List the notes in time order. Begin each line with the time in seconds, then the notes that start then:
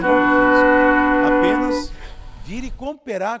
0.00 B3 D4 F#4 B4